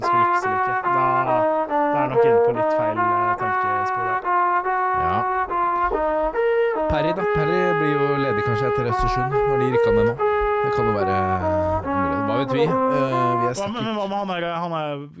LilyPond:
\new Staff \with { instrumentName = "trombone" } { \time 4/4 \tempo 4 = 142 f'4 fis'4 f'4 dis'4 | d'4 ais4 dis'4 f'4 | fis'2 f'4 fis'4~ | fis'4 f'4 dis'4 ais'4 |
dis'4 gis'2.~ | gis'4 fis'4 gis'4 ais'4 | gis'2 fis'4 dis'4 | cis'4. c'16 ais16 c'4 f'4 | }